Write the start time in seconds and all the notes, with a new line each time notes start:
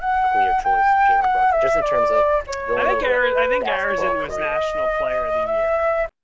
0.00 F#5
0.63 G5
1.21 F#5
1.52 E5
1.81 D5
2.47 C#5
3.02 B4
3.66 C#5
4.28 D#5
5.46 E5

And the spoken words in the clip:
clear choice Jalen Brunson. Just in terms of Villanova I think Ari- I think Arizin was career. National Player of the Year.